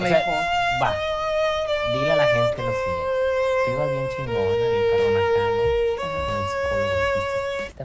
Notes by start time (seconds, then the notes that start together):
0.00 F5
0.84 D#5
1.67 D5
2.58 C5
4.26 A#4
5.97 C#5